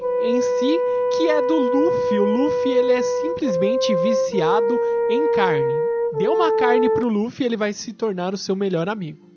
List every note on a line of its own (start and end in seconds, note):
0.00 3.41 B4
3.43 4.31 C5
4.31 6.13 A#4
6.14 7.03 A4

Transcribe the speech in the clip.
em si, que é do Luffy. O Luffy ele é simplesmente viciado em carne. Dê uma carne pro Luffy, ele vai se tornar o seu melhor amigo.